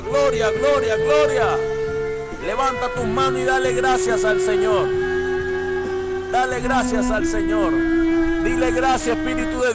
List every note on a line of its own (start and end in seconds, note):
0.03 2.39 A4
2.39 2.99 B4
2.99 6.59 F#4
6.60 7.19 B3
7.19 8.99 E4
8.99 9.59 D#4